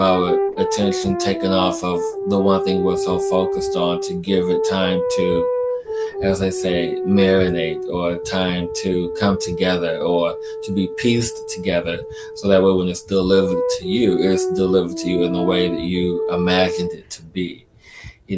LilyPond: \new Staff \with { instrumentName = "horn" } { \time 4/4 \tempo 4 = 113 fis'8 g'8 a'8 fis'8 f'8 e'4 a'8 | g'1 | a'4 b'2 a'8 g'8 | fis'2. a'4~ |
a'1~ | a'1~ | a'4 b'4 fis'2 | e'2 a'2 | }